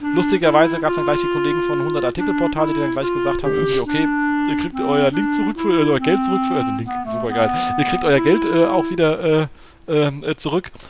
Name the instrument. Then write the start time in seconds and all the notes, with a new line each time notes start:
clarinet
0.00 D4
0.40 E4
0.84 F4
2.15 D4
2.54 E4
3.00 F4
3.41 G4
3.84 D4
4.71 C4
5.10 D4
5.55 E4
5.97 C4
6.83 B3
7.04 A3
7.28 B3
8.13 E4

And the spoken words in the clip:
Lustigerweise gab es dann gleich die Kollegen von 100 Artikelportale, die dann gleich gesagt haben, irgendwie, okay, ihr kriegt euer Link zurück für, äh, euer Geld zurück für, also Link, super geil. Ihr kriegt euer Geld äh, auch wieder äh, ähm, äh, zurück.